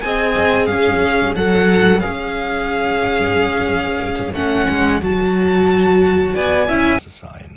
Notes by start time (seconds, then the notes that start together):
0.00 C4 G#4 D#5 G#5
0.66 C#4 C#5 F5
1.35 F#3 A4 F#5
2.00 C#4 G#4 F5
4.33 A3 C#4 F#5
4.69 G#3
5.00 F#3 F#4 A5
6.34 B3 D5 G#5
6.68 C#4 E4 E5